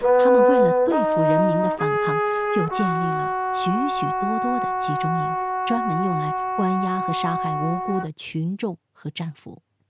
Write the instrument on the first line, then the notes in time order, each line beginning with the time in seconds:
trombone
0.01 B3
0.90 D#4
1.79 G#4
2.70 F#4